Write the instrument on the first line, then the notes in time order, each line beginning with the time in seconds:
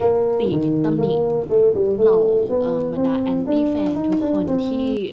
tuba
0.00 A#3
0.51 D#3
0.97 A#3
1.49 A3
1.74 G3
1.97 A3
2.49 B3
2.95 C4
3.46 D4
3.95 D#4
4.21 D4
4.47 C4